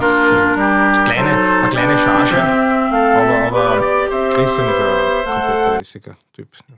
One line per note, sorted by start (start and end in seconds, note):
0.00 0.55 A#3
0.00 1.14 D4
0.00 0.57 F4
0.00 1.16 A#4
0.55 1.13 G3
0.55 1.15 G4
1.15 1.73 F#3
1.15 1.75 D#4
1.15 1.72 A4
1.15 1.74 C5
1.72 2.30 B3
1.72 2.33 D4
1.72 2.89 G4
1.72 2.32 D5
2.30 2.88 C4
2.30 3.50 C4
2.30 2.91 E5
2.90 3.48 A3
2.90 3.52 A4
2.90 3.20 F5
3.20 3.50 E5
3.48 4.06 B3
3.48 5.24 G4
3.48 3.80 B4
3.48 4.09 D5
3.80 4.09 D5
4.09 4.65 C4
4.09 5.80 C5
4.09 5.26 E5
4.65 5.23 B3
5.24 5.80 A3
5.24 5.80 A4
5.24 5.80 F#5